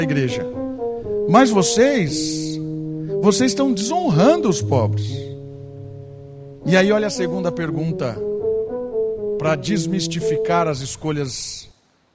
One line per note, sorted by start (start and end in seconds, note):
0.00 0.25 C4
0.28 0.53 B3
0.54 0.78 C4
0.78 1.03 A#3
1.03 1.54 G#3
1.55 2.06 A#3
2.07 3.07 D#3
3.07 4.09 G3
4.10 4.59 G#3
4.59 5.08 G#2
5.08 6.61 C#3
6.64 7.14 C#4
7.14 7.65 B3
7.65 7.88 E3
7.88 8.14 F#3
8.14 8.40 G#3
8.40 8.66 A3
8.69 8.91 B3
8.91 9.16 A3
9.17 9.42 G#3
9.44 9.67 F#3
9.67 10.17 E3
10.19 10.70 A3